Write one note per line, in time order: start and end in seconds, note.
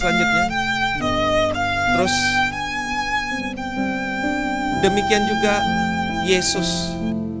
0.00 0.49 F5
0.49 1.00 G5
1.01 1.51 D#5
1.54 2.03 F5
2.03 2.52 G5
2.52 3.53 G#5
3.56 7.12 G5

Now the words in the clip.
selanjutnya. Terus demikian juga Yesus